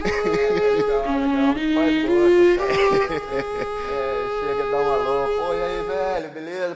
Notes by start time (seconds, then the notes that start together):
0.00 G#4
1.05 C#4
1.56 D#4
2.07 F4
2.58 G4
3.08 G#4